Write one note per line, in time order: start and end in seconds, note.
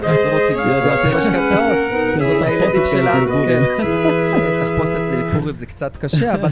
0.00 0.54 G#3
0.00 1.09 G#4
0.00 0.53 C5
0.00 0.56 D#5
0.53 0.81 C#4
0.53 1.34 C#5
0.53 1.10 F5
0.81 1.08 B3
1.09 1.34 A#3
1.09 1.90 C#4
1.09 2.19 F#5
1.34 1.61 G#3
1.34 1.63 B4
1.66 1.90 A#3
1.66 2.18 A#4
1.90 2.16 B3
1.90 2.17 D#4
2.16 2.71 C#4
2.16 2.47 E4
2.16 2.45 G#4
2.16 2.46 E5
2.45 2.73 G#4
2.45 2.99 B4
2.45 2.73 D#5
2.71 3.25 F#3
2.71 3.80 F#4
2.71 3.28 E5
3.01 3.26 A#4
3.25 3.80 B3
3.25 5.44 B4
3.25 3.81 D#5
3.80 5.47 E3
3.80 5.44 G#4
3.80 5.45 E5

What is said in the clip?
אנחנו רוצים להיות יועצי משכנתאות. צריך לעשות תחפושת כזאת לפורים. כן. תחפושת לפורים זה קצת קשה, אבל